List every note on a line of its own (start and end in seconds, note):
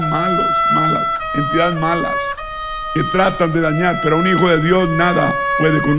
0.00 1.19 E5
1.19 1.75 D#5
1.75 2.35 C#5
2.36 3.56 D#5
3.60 4.78 E5
4.78 5.97 C#5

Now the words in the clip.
malos, malas, entidades malas que tratan de dañar, pero un hijo de Dios nada puede con